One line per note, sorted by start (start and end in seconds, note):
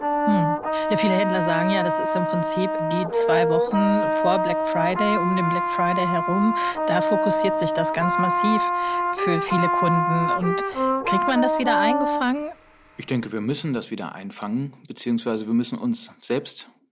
0.00 0.61 D4
0.64 3.09 D#4
3.09 3.70 A#3
3.71 4.93 D#4
4.95 6.75 F4
6.75 7.97 D#4
8.00 9.17 F4
9.17 9.47 G4
9.49 10.41 F4
10.42 10.73 G4
10.73 11.04 C4
11.05 11.33 F4
11.33 11.63 D#4
11.63 12.24 D4